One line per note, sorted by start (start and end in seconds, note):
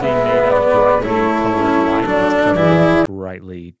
0.00 1.04 G#3
0.00 1.02 B3
0.00 1.04 B4
0.00 0.50 E5
0.50 1.01 D5
1.02 1.53 A3
1.02 2.03 E4
1.02 2.57 A4
1.02 2.04 C#5
1.53 2.04 C#4
2.05 2.55 F#3
2.05 2.55 D4
2.05 3.06 D5
2.55 3.06 E3
2.55 3.06 E4
2.55 3.06 G#4